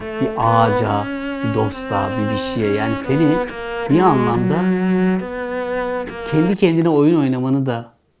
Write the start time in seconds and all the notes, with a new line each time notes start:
0.00 A3
0.45 B3
0.86 C#4
1.72 C4
2.62 C#4
3.04 B3
3.49 A#3
3.90 G#3
4.35 F#3
5.20 B3
6.09 A#3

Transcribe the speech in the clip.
bir ağaca, bir dosta, bir bir şeye. Yani seni bir anlamda kendi kendine oyun oynamanı da